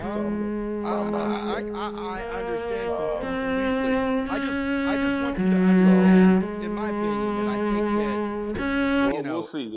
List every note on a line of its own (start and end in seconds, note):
0.01 2.16 G#3
2.16 3.21 A#3
3.21 4.27 C4
4.27 5.34 C#4
5.37 6.40 F#3
6.40 8.55 G#3
8.58 9.12 C#4